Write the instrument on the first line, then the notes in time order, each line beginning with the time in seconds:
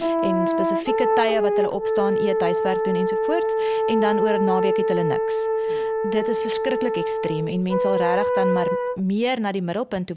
horn
0.00 E4
0.85 A4
1.27 G#4
1.70 A4
7.69 B4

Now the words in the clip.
en spesifieke tye wat hulle opstaan, eet, huiswerk doen ensovoorts en dan oor 'n naweek het hulle niks. Dit is verskriklik ekstreem en mense sal regtig dan maar meer na die middelpunt toe